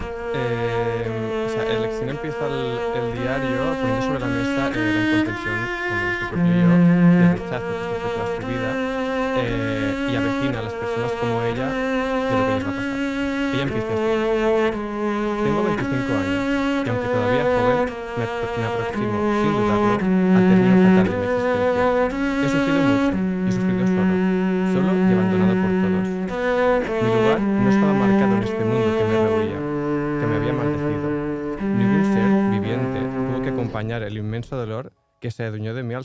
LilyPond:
\new Staff \with { instrumentName = "cello" } { \time 4/4 \tempo 4 = 57 ais4 a4 ais4 c'4 | cis'8 dis'8 f'4 f4 ais4 | c'4 cis'4 ais4 c'4 | cis'4 a4 gis4 cis'4 |
b4 ais4 gis4 fis4 | b4 cis'4 fis2~ | fis4 b8 a8 g4 a4 | d2 g4 c4 | }